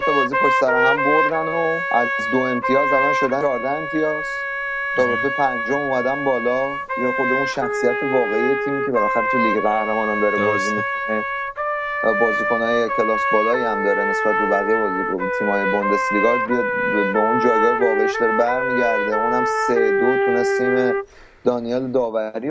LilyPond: \new Staff \with { instrumentName = "trumpet" } { \time 4/4 \tempo 4 = 91 cis''8 c''8 ais'8 c''8 cis''2 | c''4 cis''2.~ | cis''2~ cis''8 c''4 gis'8~ | gis'4. c''4 cis''4.~ |
cis''4. d''2 cis''8~ | cis''8 a'2~ a'8 b'4 | c''4 b'4 a'4 g'8 a'8 | b'4 a'4 g'2 | }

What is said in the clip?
تا بازی پشت سر هم بردن و از دو امتیاز الان شدن 14 امتیاز. تا رتبه پنجم اومدن بالا. یا خود اون شخصیت واقعی تیمی که بالاخره تو لیگ قهرمانان داره بازی می‌کنه. بازیکنهای کلاس بالایی هم داره نسبت به بقیه بازیکن تیم‌های بوندسلیگا. بیاد به اون جایگاه واقعیش داره برمیگرده. اونم سه دو تونست تیم دانیال داوری